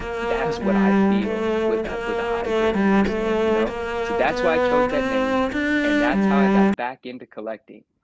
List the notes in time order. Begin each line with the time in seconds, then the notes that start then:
0.00 A#3
0.61 G3
1.23 A3
1.88 A#3
2.45 A3
2.74 G3
3.07 A3
3.67 A#3
4.29 B3
4.90 C4
5.52 D4
6.12 G3